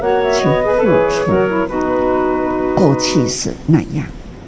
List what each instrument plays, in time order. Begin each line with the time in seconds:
0.00 bassoon A#3, saxophone F#4, clarinet C#5, flute F#5
0.22 flute E5
0.40 bassoon B3, flute D#5
0.64 saxophone G#4, clarinet B4
0.76 saxophone A4
0.83 bassoon E3, saxophone G#4, flute C#5
1.27 bassoon F#3, saxophone F#4, clarinet A#4
1.47 saxophone E4
1.67 bassoon B2, saxophone D#4, clarinet F#4, flute B4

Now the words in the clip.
去付出，过去是那样，